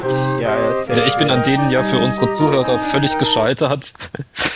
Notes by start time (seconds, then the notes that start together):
0.00 C3 D#4 G4 C5
0.42 C4 G4 C5 D#5
0.85 A#3 G#4 D5 F5
1.08 G#3
1.28 D#4 A#4 D#5 G5
1.52 D#4 D5
1.72 G3 D#5 G#5
2.15 G4 A#5
2.36 A#3 F4
2.58 C4 D#4 G#5
2.81 D4
3.02 D#4 A#4 G5
3.23 A5